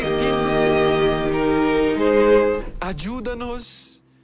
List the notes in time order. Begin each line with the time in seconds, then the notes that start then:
0.00 D#3 A#3 G4 D#5
1.29 D#4 A#4
1.95 G#3 G#4 C5